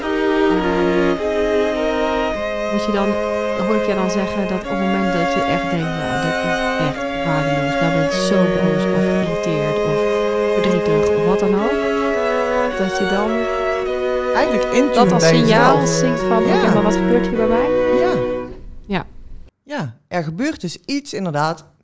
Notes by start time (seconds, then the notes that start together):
0.00 D#4 G4 A#4 D#5
0.60 C#4 F4
1.16 C4 D#4 G#4
1.75 A#4
2.32 G#3 G#4 C5
4.63 C#4 C#5 F5
5.78 C4 D#5 F#5
6.94 C#4 C#5 F5
8.09 F#3 A#4 D#5
9.24 G#3 G#4 C5
11.58 C#4 C#5 E5
12.13 B3
12.69 A#3 F#4 F#5
13.27 E5
13.84 B3 B4 D#5
15.03 E3 G#4 C#5
16.17 F#3 F#4 A#4
16.74 E4
17.33 B2 D#4 F#4 B4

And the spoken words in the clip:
Ehm, moet je dan, hoor ik je dan zeggen dat op het moment dat je echt denkt, nou, dit is echt waardeloos. Nou ben ik zo boos of geïrriteerd of verdrietig of wat dan ook. Dat je dan Eigenlijk dat als bij signaal jezelf. ziet van, Ja. oké, maar wat gebeurt hier bij mij? Ja. Ja. Ja, er gebeurt dus iets inderdaad